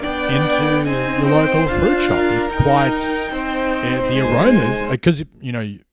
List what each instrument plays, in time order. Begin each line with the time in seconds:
0.00 cello B3, viola D4, violin D5 G5
0.84 cello C4, viola D#4, violin C5 G#5
1.24 violin G5
1.67 cello D4, viola F4, violin F5
2.09 violin A#4
2.49 viola D#4, cello D#4, violin G5
3.30 cello C4, violin C5
4.13 cello G#3, violin G#5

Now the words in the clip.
into your local fruit shop. It's quite uh, the aromas because you know